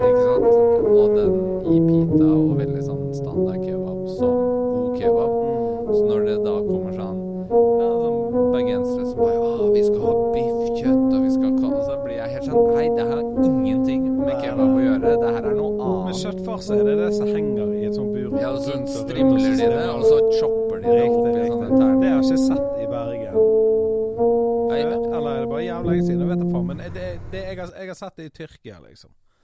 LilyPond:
\new Staff \with { instrumentName = "tuba" } { \time 4/4 \tempo 4 = 72 b8 ais8 gis8 fis8 e8 dis8 cis4 | fis4 b4 ais4 gis4 | fis4 ais4 b4 ais8 gis8 | ais4 c'4 cis'4 ais4 |
c'4 cis'8 c'8 ais8 gis8 fis4 | gis2 cis'4 c'8 ais8 | a4 ais4 c'4 cis'4 | a4 ais2 f4 | }